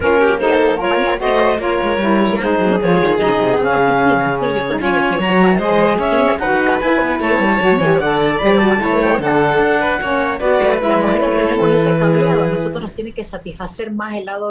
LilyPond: <<
  \new Staff \with { instrumentName = "clarinet" } { \time 4/4 \tempo 4 = 150 ais'4 c''4 cis''4 dis''4 | cis''2 c''4 cis''4 | dis''4 f''2 cis''4 | gis''4 ais''4 dis''4 e''4 |
fis''4 gis''4 a''4. gis''8 | fis''8 a''8 b''8 a''4 g''8 fis''4~ | fis''2 d''4 e''8 d''8 | cis''4 b'2. | }
  \new Staff \with { instrumentName = "violin" } { \time 4/4 f'8 g'8 a'4 ais'4 c''4 | ais'2 gis'2~ | gis'1 | cis''2 c''4 cis''4 |
b'2 cis''2 | d''2 cis''4 a'4~ | a'8 b'8 cis''4 b'2~ | b'8 a'4. gis'2 | }
  \new Staff \with { instrumentName = "saxophone" } { \time 4/4 cis'4 dis'4 f'4 fis'4 | f'4 e'4 dis'4 f'4 | dis'4 cis'2~ cis'8. dis'16 | f'4 fis'4 gis'2 |
fis'4 e'2 fis'8 g'8 | a'4 g'8 fis'8 e'4 d'4~ | d'4 cis'4 fis'4 e'4~ | e'1 | }
  \new Staff \with { instrumentName = "cello" } { \time 4/4 ais2. a4 | ais8 gis8 g4 gis8 fis8 f8 dis8 | cis8 c8 cis2. | cis'4 fis4 gis4 cis'4 |
dis'4 e'8 b8 a8 g8 fis8 e8 | d4 g4 a4 d4 | d'4 ais4 b8 a8 gis4 | a4 e2. | }
>>